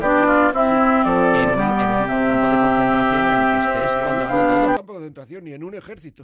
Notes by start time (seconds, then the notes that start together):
0.00 B3 D4 G4 D5
0.26 F4
0.52 C4 E4 E5
1.03 F3 A4 D5
1.55 G3 B3 G4
2.06 C3 C4 E5
3.63 C4
4.27 B3 D4 F5
4.66 G5